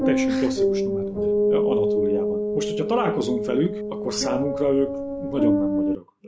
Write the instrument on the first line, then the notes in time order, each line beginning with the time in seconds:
tuba
0.00 C4
0.56 G3
1.15 G#3
4.20 C#4
5.37 D4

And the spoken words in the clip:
Teljesen klasszikus nomádok Anatóliában. Most, hogyha találkozunk velük, akkor számunkra ők nagyon nem magyarok.